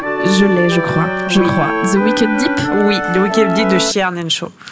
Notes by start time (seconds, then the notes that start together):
0.00 D3 F#4 D5 A5
0.65 E3 G4 G5
0.83 F#4
1.00 F#3
1.32 G3 E4 C#5
1.63 A3
1.95 B3 D4 B4
2.31 C#4
2.63 D4 A4 F#5
3.27 A3 C#4 E5
3.57 B4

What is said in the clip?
Je l'ai, je crois. Je Oui. crois. The Wicked Deep? Oui, le week-end dit de Sheeran Show.